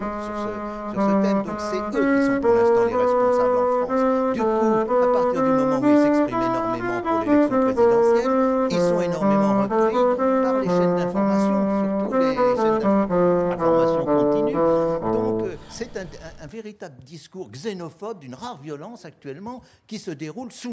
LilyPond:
\new Staff \with { instrumentName = "bassoon" } { \time 4/4 \tempo 4 = 124 gis2 g4 gis4 | cis'4 ais4 b2 | c'4 a4 b4 c'4 | d'4 e'4 f'8 e'8 d'8 c'8 |
ais4 c'4 f4 g4 | a8 b8 c'4 f4 g4~ | g4 c'8 b8 a8 g8 f4 | e4 d4 e4 a,4 | }